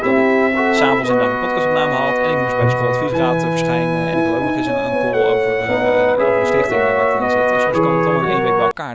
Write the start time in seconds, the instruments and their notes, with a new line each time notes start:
0.00 tuba C4, trombone E4, horn G4, trumpet E5
0.55 trombone F#4, horn A4
0.76 trombone E4
1.02 tuba B3, trombone F#4, horn B4, trumpet D#5
2.60 tuba B2
3.11 tuba E3, trombone E4, trumpet G#5
4.12 tuba E4
4.40 tuba D#4
4.65 tuba C#4, horn C#5
4.91 tuba B3
5.13 tuba A3, trumpet F#5
5.67 tuba B3, trombone D#4, horn B4
6.17 tuba C#4, trombone G#4, trumpet E5
6.42 tuba B3
6.56 tuba C#4
6.69 tuba A#3, trombone F#4, horn C#5
7.18 tuba B3, horn B4, trumpet D#5
7.72 tuba E3, trombone G#4, trumpet C#5
8.22 tuba F#3, trombone F#4, horn A#4